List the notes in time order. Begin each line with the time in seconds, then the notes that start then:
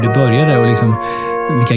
0.00 F#3 F#4 A#4 D#5
0.46 G#3
0.87 A#3 F4 C#5